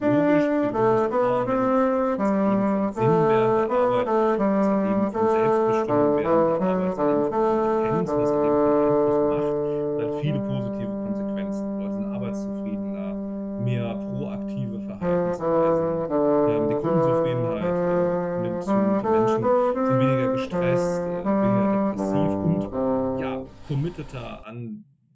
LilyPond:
\new Staff \with { instrumentName = "bassoon" } { \time 4/4 \tempo 4 = 82 d'4 a8 b8 c'4 g4 | a4 b8 a8 g4 a4 | d8 e8 fis8 d8 a4 d4~ | d2 g2~ |
g1~ | g8 f8 e4 d4 e4 | f4. g8 a8 b8 c'4 | f4 g4 g,4 c4 | }